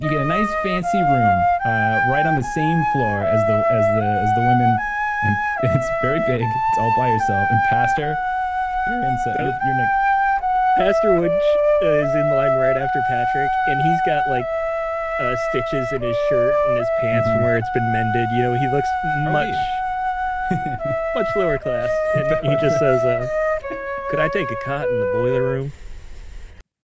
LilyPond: \new Staff \with { instrumentName = "flute" } { \time 4/4 \tempo 4 = 75 dis''4 f''4 g''4 gis''4 | e''4 fis''4 gis''4 e''4 | a''4 g''4 fis''2 | g''4 fis''8 e''8 d''4 e''4 |
fis''2 e''2 | d''4 e''4 fis''2~ | fis''2 e''4 dis''4 | e''4 dis''8 cis''4. b'4 | }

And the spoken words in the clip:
You get a nice fancy room, uh, right on the same floor as the as the as the women, and, it's very big. It's all by yourself. And Pastor, you're inside. You're, you're ne- Pastor Wood uh, is in line right after Patrick, and he's got like uh, stitches in his shirt and his pants Mhm. from where it's been mended. You know, he looks much much lower class, and he just says, uh, "Could I take a cot in the boiler room?"